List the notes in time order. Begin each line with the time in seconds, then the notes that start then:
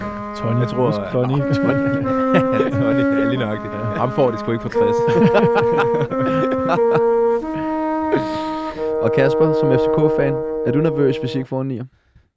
0.00 G#3
1.37 C#4
2.02 C4
2.69 C#4
3.34 G#3
4.73 A#3
6.08 C4
6.74 A#3
7.40 D#4
8.75 D#3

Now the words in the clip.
Tony. Jeg tror, Husk øh, Tony. Tony. ja Tony, ja, lige nøjagtigt. Ham får de sgu ikke på 60. og Kasper, som FCK-fan, er du nervøs, hvis I ikke får en nier?